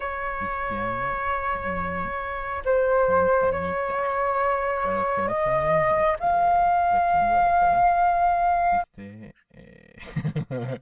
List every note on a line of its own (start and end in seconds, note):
0.00 2.63 C#5
2.65 3.52 C5
3.52 5.28 C#5
5.28 6.16 D#5
6.19 8.84 F5